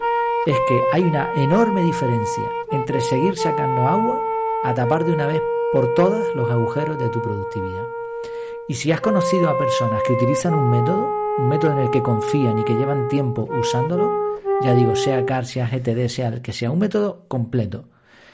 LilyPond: \new Staff \with { instrumentName = "saxophone" } { \time 4/4 \tempo 4 = 125 ais'4 c''4 ais'2~ | ais'4. a'8 ais'4 a'4~ | a'2 ais'2~ | ais'1~ |
ais'2~ ais'8. c''4~ c''16~ | c''4.~ c''16 gis'2~ gis'16~ | gis'1 | ais'4 gis'4 g'2 | }